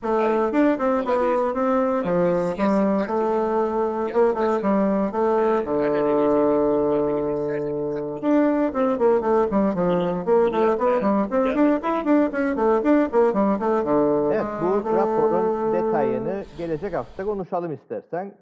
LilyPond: \new Staff \with { instrumentName = "bassoon" } { \time 4/4 \tempo 4 = 117 a4 d'8 c'8 b4 c'4 | f4 g4 a2 | ais8 a8 g4 a4 d4~ | d1 |
d'4 c'8 ais8 a8 g8 f4 | ais8 a8 b8 g8 c'8 d'8 e'8 d'8 | cis'8 a8 d'8 ais8 g8 a8 d4 | gis4 a2. | }